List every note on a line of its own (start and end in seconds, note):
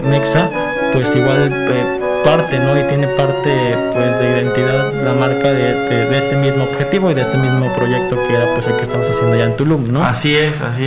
0.00 0.51 A3
0.00 0.49 E4
0.00 0.50 C#5
0.00 0.50 A5
0.49 0.74 B3
0.49 0.73 D4
0.49 1.00 B4
0.49 0.99 G#5
0.74 0.99 C#4
0.74 1.00 E4
1.00 1.49 D4
1.00 2.47 F#4
1.00 1.24 A4
1.00 1.49 F#5
1.24 1.48 B4
1.49 1.98 C#4
1.49 1.99 C#5
1.49 1.73 G#5
1.73 1.98 A5
1.99 2.48 B3
1.99 2.48 D5
1.99 2.97 G#5
2.47 2.97 C#4
2.47 2.96 F4
2.47 3.47 C#5
2.96 3.95 F#4
2.96 3.20 F#4
2.96 3.93 A#5
3.20 3.44 F4
3.46 3.69 D#4
3.46 4.43 D#5
3.69 3.94 C#4
3.93 4.43 C4
3.93 7.14 G#4
3.93 4.43 G#5
4.43 4.93 G#3
4.43 4.92 C5
4.43 4.92 F#5
4.92 7.15 C#4
4.92 8.12 C#5
4.92 7.13 F5
7.14 7.37 A3
7.14 7.64 C#4
7.14 7.62 F#5
7.37 7.61 G#3
7.62 8.12 F#3
7.62 8.36 F#4
7.62 8.11 A5
8.12 8.61 B3
8.12 9.60 B4
8.12 8.62 G#5
8.36 8.61 E4
8.61 9.10 B2
8.61 8.85 A4
8.61 8.86 F#5
8.85 9.59 G#4
8.85 9.62 E5
9.10 9.60 E3